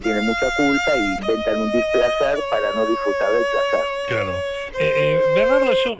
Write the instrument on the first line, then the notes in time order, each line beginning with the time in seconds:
violin
0.03 F5
1.22 D#5
2.35 C#5
4.73 C5